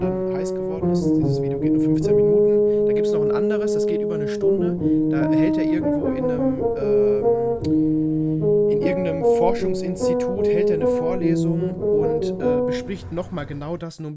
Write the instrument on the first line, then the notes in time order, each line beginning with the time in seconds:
tuba
0.00 F#3
0.81 F3
1.00 D#3
1.21 C#3
1.60 D#3
2.02 G#3
4.40 G3
4.57 F3
4.80 D#3
5.20 D#4
5.82 D4
6.03 C4
6.21 B3
6.37 C4
6.59 A#3
6.80 G#3
7.21 A#3
7.61 D#3
8.40 G#3
8.81 C#4
9.20 A#3
9.59 F#3
10.00 B3
10.37 G#3
10.80 B3
11.19 E3
11.59 F#3
11.81 G#3
12.02 A#3
12.19 F#3
12.41 B3